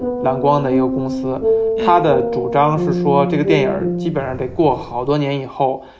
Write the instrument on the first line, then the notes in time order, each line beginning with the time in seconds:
tuba
0.00 B3
0.68 C4
1.40 A3
2.06 A#3
2.75 F3
3.43 G3
3.80 F3